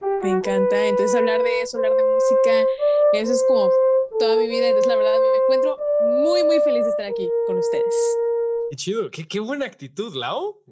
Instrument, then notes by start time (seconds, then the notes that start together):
horn
0.01 G4
0.21 F#4
0.43 B4
1.74 C5
2.78 D5
3.22 C5
4.11 A4
4.49 C5
5.78 D5
7.07 A#4